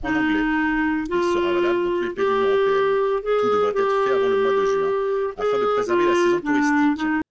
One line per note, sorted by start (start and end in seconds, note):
0.03 1.08 D#4
1.08 2.15 F4
2.16 3.22 G4
3.22 3.73 G#4
3.73 5.33 G4
5.37 5.86 G#4
5.86 6.40 F4
6.42 6.96 D4
6.96 7.22 D#4